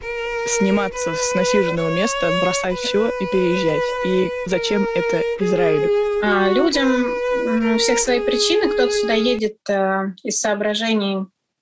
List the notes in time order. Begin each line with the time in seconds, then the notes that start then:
0.01 A#4
0.92 B4
1.76 C#5
2.69 B4
4.48 A#4
5.40 G#4
6.26 F#4
6.72 B4
7.60 A#4
8.06 G#4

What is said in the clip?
сниматься с насиженного места, бросать все и переезжать? И зачем это Израилю? А, людям у всех свои причины. Кто-то сюда едет э, из соображений